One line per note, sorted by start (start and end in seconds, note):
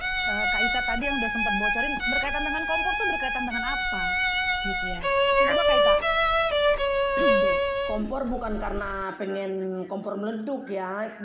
0.00 1.00 F#5
1.01 1.99 G#5
1.99 2.24 F#5
2.26 3.50 G#5
3.50 5.00 F#5
5.02 5.50 C#5
5.50 6.00 D5
6.01 6.51 E5
6.51 6.76 D5
6.77 8.02 C#5